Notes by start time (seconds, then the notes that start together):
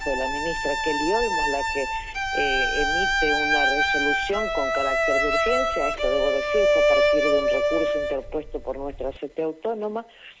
0.00 A5
2.14 G5
4.32 E5
5.98 D5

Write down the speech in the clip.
Fue la ministra Kelly Olmos la que eh, emite una resolución con carácter de urgencia, esto debo decir, fue a partir de un recurso interpuesto por nuestra CT autónoma,